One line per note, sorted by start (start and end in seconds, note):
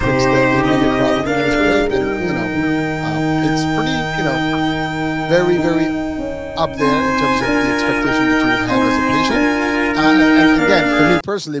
0.00 0.63 C3
0.00 1.24 D#4
0.00 1.27 G4
0.00 0.63 C5
0.63 1.26 C4
0.63 1.26 D#5
1.25 1.57 A#3
1.25 1.88 D4
1.25 6.79 A#4
1.25 1.89 F5
1.58 1.89 G#3
1.89 2.19 G3
1.89 7.40 D#4
1.89 6.77 G5
2.19 2.51 F3
2.54 5.54 D#3
5.55 6.18 D#4
6.18 6.79 C#4
6.77 7.42 C4
6.77 7.41 C5
6.77 8.03 G#5
7.40 8.04 D4
7.40 8.02 F4
7.40 8.67 A#4
8.02 9.28 D#4
8.02 8.67 D#4
8.02 8.67 G5
8.67 9.32 C4
8.67 9.30 C5
8.67 9.93 G#5
9.30 9.95 D4
9.30 9.94 F4
9.30 10.88 A#4
9.94 10.57 D#4
9.94 10.58 G5
10.57 11.20 A#3
10.57 11.20 D4
10.57 11.21 F5
10.90 11.21 G#4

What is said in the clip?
fix the, the immediate problem, and it was great. And you know, um, it's pretty, you know, very very up there in terms of the expectation that you would have as a patient. Uh, mm-hmm. and, and again, for me personally,